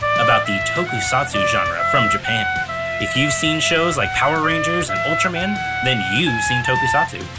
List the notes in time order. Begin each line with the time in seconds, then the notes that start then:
0.01 D5
0.44 E5
0.86 F#5
1.33 D5
1.77 E5
2.23 F#5
2.67 E5
3.99 F#5
4.42 D5
4.88 E5
5.34 F#5
6.24 G#5
6.64 A5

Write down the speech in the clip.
about the tokusatsu genre from Japan. If you've seen shows like Power Rangers and Ultraman, then you've seen tokusatsu,